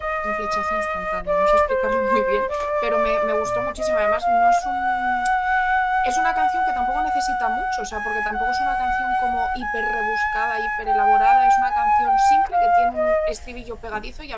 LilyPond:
\new Staff \with { instrumentName = "flute" } { \time 4/4 \tempo 4 = 144 dis''2. d''4 | c''2 d''2~ | d''4 dis''4 f''4 fis''4~ | fis''1~ |
fis''2. gis''4 | fis''2. gis''4~ | gis''2 g''2 | gis''4 g''4 f''4 dis''4 | }